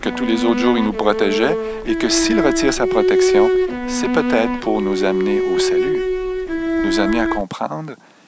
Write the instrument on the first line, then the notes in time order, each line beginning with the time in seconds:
viola
0.03 B3
0.92 A3
1.86 E4
2.77 F#4
3.68 B3
4.62 F#4
6.48 E4